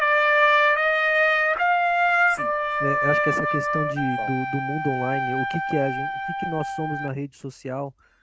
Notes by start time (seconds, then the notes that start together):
0.00 D5
0.76 D#5
1.58 F5
2.38 D5
3.95 G5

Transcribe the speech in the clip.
É, eu acho que essa questão de, do, do, mundo online, o que, que é a gente, o que, que nós somos na rede social,